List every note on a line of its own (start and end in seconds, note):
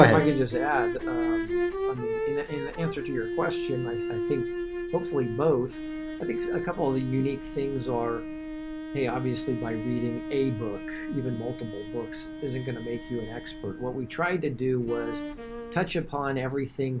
0.00 0.47 D4
0.51 0.71 E4
0.71 0.96 F4
1.01 1.48 E4
1.48 1.71 F4
1.71 1.96 G4
1.97 2.47 A4
2.47 2.72 A#4
2.75 2.83 A4
2.83 2.96 G4
2.98 5.70 F4
5.70 6.20 D#4
6.20 6.69 F4
6.71 14.87 D#4
14.87 15.36 D4
15.36 15.86 A#3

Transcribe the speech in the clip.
Yeah, If I ahead. could just add, um, I mean, in, in answer to your question, I, I think hopefully both. I think a couple of the unique things are, hey, obviously by reading a book, even multiple books, isn't going to make you an expert. What we tried to do was touch upon everything